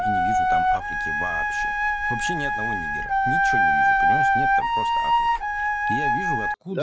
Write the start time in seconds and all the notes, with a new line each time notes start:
0.00 F#5
0.79 G#5
3.09 G5
4.60 A#5
5.40 G#5